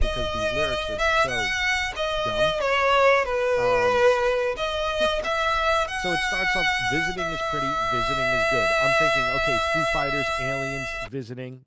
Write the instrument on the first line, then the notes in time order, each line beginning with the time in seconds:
violin
0.01 D#5
0.98 E5
1.27 F#5
1.96 D#5
2.60 C#5
3.25 B4
4.57 D#5
5.24 E5
5.87 F#5
7.17 E5